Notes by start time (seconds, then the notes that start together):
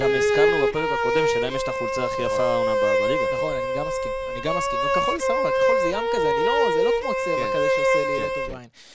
0.00 G#4
0.73 A#4
1.49 C5
4.44 C#5
5.19 C5
5.92 A#4
7.01 C5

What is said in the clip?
גם הסכמנו בפרק הקודם שלהם יש את החולצה הכי יפה העונה בליגה. נכון, אני גם מסכים. אני גם מסכים. גם כחול זה סבבה, כחול זה ים כזה, אני לא, זה לא כמו צבע כן. כזה שעושה לי כן, לא טוב כן. בעין.